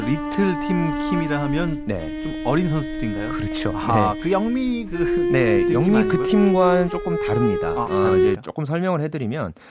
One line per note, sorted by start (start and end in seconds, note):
0.00 1.94 D4
1.98 4.92 D#4
4.92 5.88 F4
5.88 6.86 F#4
6.87 7.86 G#4
7.87 8.35 F#4